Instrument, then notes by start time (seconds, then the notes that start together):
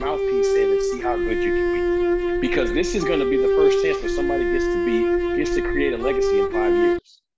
viola
0.00 G4
1.00 F4
3.00 G4
4.02 F4
6.00 G4
6.51 F4